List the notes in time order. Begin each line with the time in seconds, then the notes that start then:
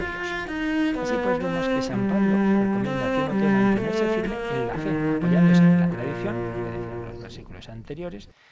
0.00 F4
0.47 D#4
0.94 B3
1.41 C4
1.92 G3
2.85 C4
3.30 G3
3.77 A3
4.26 A#3
4.75 D#3
5.21 F3
5.90 A#2